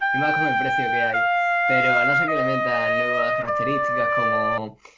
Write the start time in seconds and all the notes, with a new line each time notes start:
0.00 G5
1.13 F5
2.27 D#5
3.46 D5